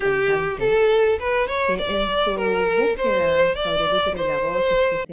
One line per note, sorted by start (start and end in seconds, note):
0.00 0.58 G4
0.59 1.19 A4
1.19 1.47 B4
1.47 1.77 C#5
1.78 2.36 D5
2.36 2.96 A#4
2.97 3.55 C5
3.55 4.14 D5
4.16 5.05 C5